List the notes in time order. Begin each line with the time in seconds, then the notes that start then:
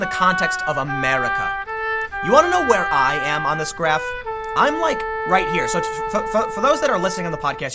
0.00 F#4
0.86 G4
1.66 A4
2.11 G4
3.83 B4
4.24 A4